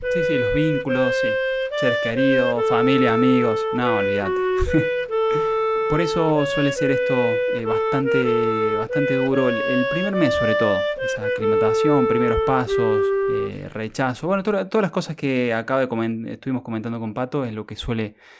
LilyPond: \new Staff \with { instrumentName = "clarinet" } { \time 4/4 \tempo 4 = 142 b'2 c''2 | d''4 c''4 a'2~ | a'4 b'4 fis'4 b'4 | a'2. cis''4 |
b'2 a'4 ais'8 a'8~ | a'4 b'4 cis''2 | d''2 c''8 b'8 a'4~ | a'2 g'2 | }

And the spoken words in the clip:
Sí, sí, los vínculos, sí. Seres queridos, familia, amigos, no, olvídate. Por eso suele ser esto eh, bastante, bastante duro el, primer mes sobre todo. Esa aclimatación, primeros pasos, eh, rechazo. Bueno, todas las cosas que acaba de estuvimos comentando con Pato es lo que suele